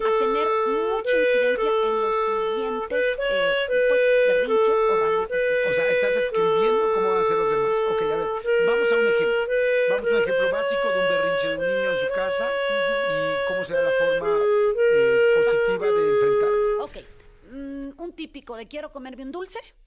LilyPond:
\new Staff \with { instrumentName = "clarinet" } { \time 4/4 \tempo 4 = 114 a'2 b'4 a'4~ | a'4. b'8 cis''4 b'4~ | b'8 a'4. b'2 | a'1 |
ais'2 b'4 ais'8 c''8 | cis''2 c''4 cis''4~ | cis''2 c''4 gis'4 | ais'2 gis'2 | }